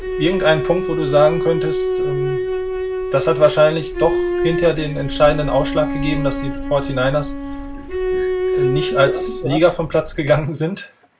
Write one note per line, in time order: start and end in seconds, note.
0.00 3.94 F#4
3.94 4.73 F4
4.74 7.88 C#4
7.88 9.46 F#4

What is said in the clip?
irgendeinen Punkt, wo du sagen könntest, ähm, das hat wahrscheinlich doch hinter den entscheidenden Ausschlag gegeben, dass die 49ers äh, nicht als Sieger vom Platz gegangen sind?